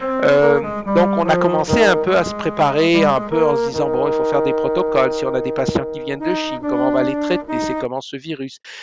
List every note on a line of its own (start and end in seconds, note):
0.00 0.39 C4
0.41 0.62 A#3
0.62 0.82 G#3
0.85 1.23 G3
1.23 1.64 F3
1.66 2.06 D#3
2.06 2.89 G#3
2.93 3.13 G3
3.13 3.30 G#3
3.30 3.71 A#3
3.71 6.19 D#3
6.19 6.60 D#4
6.61 7.44 D4
7.48 7.85 D#4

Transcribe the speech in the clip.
euh, donc on a commencé un peu à se préparer, un peu en se disant bon, il faut faire des protocoles. Si on a des patients qui viennent de Chine, comment on va les traiter? C'est comment ce virus?